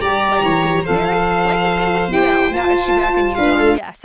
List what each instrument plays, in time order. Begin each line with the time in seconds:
0.00 tuba G3, saxophone G4, viola D5, violin A#5
0.42 tuba E3, viola C#5
0.82 tuba F3, saxophone A4, viola C5, violin F5
2.08 tuba E4, saxophone G4, violin G5
2.51 saxophone F4, tuba F4, violin A5
3.34 tuba D4, viola B4, violin F5
3.57 viola A4